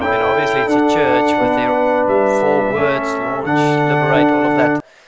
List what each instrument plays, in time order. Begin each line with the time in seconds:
0.00 tuba C#4, trombone E4, horn A4, trumpet G5
0.66 tuba D4, trombone D4, trumpet F#5
1.37 tuba B3, horn B4
2.07 tuba G3, trumpet E5
2.73 tuba A3, trombone C#4, horn A4
3.44 tuba D3, trombone D4, trumpet F#5
4.12 tuba D4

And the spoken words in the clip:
I mean, obviously, it's a church with their four words launch, liberate, all of that